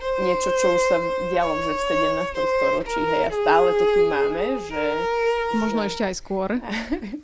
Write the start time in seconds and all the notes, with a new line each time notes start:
0.00 C5
1.40 C#5
2.34 C5
2.86 A#4
3.29 G#4
4.69 A#4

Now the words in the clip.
niečo, čo už sa dialo že v 17. storočí, hej, a stále to tu máme, že... Možno že... ešte aj skôr.